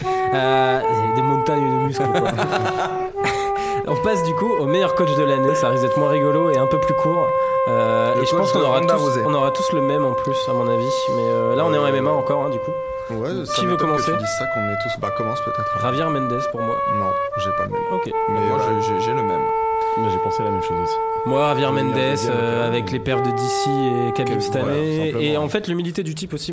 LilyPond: \new Staff \with { instrumentName = "saxophone" } { \time 4/4 \tempo 4 = 78 fis'8 g'8 a'4. g'8 fis'4 | g'4 b'4 c''2~ | c''1~ | c''1~ |
c''4. d''4 e''4 d''8~ | d''4. cis''4 d''8 ais'8 a'8~ | a'1~ | a'2 g'2 | }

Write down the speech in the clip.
Euh, des montagnes de muscles. Quoi. On passe du coup au meilleur coach de l'année. Ça risque d'être moins rigolo et un peu plus court. Euh, et je pense qu'on aura tous, on aura tous le même en plus, à mon avis. Mais euh, là, on est en Euh, MMA encore, hein, du coup. Ouais, Qui ça veut m'étonne commencer que tu dises ça, qu'on est tous. Bah, commence peut-être. Javier Mendes pour moi. Non, j'ai pas le même. Ok. Mais moi bah, j'ai- le même. Bah, j'ai pensé à la même chose aussi. Moi, Javier Mendes, euh, avec les perfs de DC et Khabib cette année. et en fait, l'humilité du type aussi.